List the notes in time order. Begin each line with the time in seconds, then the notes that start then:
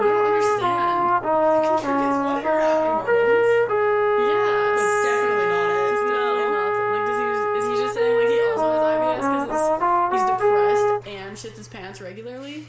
0.00 G#4
0.61 F4
1.22 D#4
1.83 C#4
2.43 D#4
3.06 A#4
3.68 G#4
7.95 A#4
8.56 D#4
9.18 C#4
9.49 D#4
9.80 F4
10.10 F#4
10.39 G#4